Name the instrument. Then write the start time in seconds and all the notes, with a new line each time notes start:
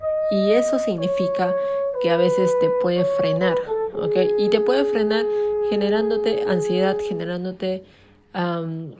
horn
0.00 D#5
0.97 C#5
1.94 B4
2.94 C#5
3.40 B4
3.67 A4
3.93 G#4